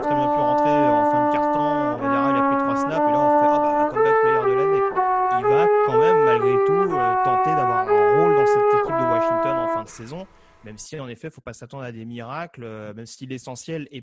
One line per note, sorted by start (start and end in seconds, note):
0.00 1.97 D4
1.97 2.93 C#4
2.93 3.91 D4
3.94 4.42 A4
4.42 4.91 G4
4.95 5.42 F#4
5.42 5.91 G#4
5.91 6.39 A4
6.39 6.89 G4
6.89 7.86 F#4
7.86 8.85 G#4
8.87 9.85 E4